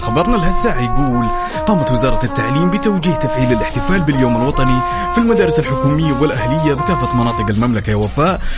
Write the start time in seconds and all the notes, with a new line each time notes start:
0.00 F4
0.74 F#4
1.12 F4
1.52 D#4
2.26 C#4
3.02 D#4
3.72 C#4
4.14 D#4
4.52 F4
5.25 A#3
5.62 C4
5.99 C#4
6.38 D#4
6.77 F4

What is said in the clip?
خبرنا لهالساعة يقول قامت وزارة التعليم بتوجيه تفعيل الاحتفال باليوم الوطني في المدارس الحكومية والأهلية بكافة مناطق المملكة يا وفاء